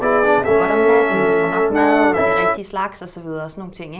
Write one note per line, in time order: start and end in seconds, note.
0.00 0.43 B3
0.00 0.23 E4
0.00 0.43 G#4
0.00 0.43 D5
0.23 0.45 D4
0.43 1.70 A3
0.43 1.73 C#4
0.43 2.56 A4
0.43 1.71 E5
1.70 2.12 D4
1.70 2.15 D4
1.70 2.13 F#5
2.13 2.57 C#4
2.13 2.57 E4
2.13 2.56 E5